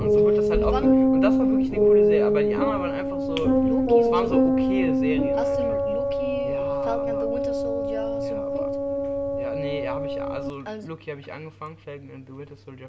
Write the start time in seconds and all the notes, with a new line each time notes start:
0.00 G#3
0.81 C4
1.74 G#3
2.57 C#4
3.44 C4
3.87 A#3
4.31 C4
5.17 C#4